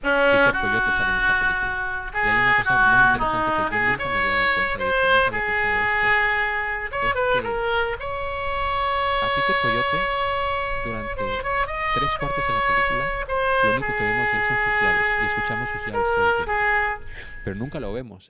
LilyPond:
\new Staff \with { instrumentName = "oboe" } { \time 4/4 \tempo 4 = 113 cis'4 fis'2. | gis'4 fis'4 dis'4 gis'8 cis''8~ | cis''4 c''4 gis'2~ | gis'4 cis''8 b'8 ais'4 cis''4~ |
cis''1~ | cis''4 c''8 cis''8 dis''4 cis''4~ | cis''4 c''4 gis'2~ | gis'2 ais'4 gis'4 | }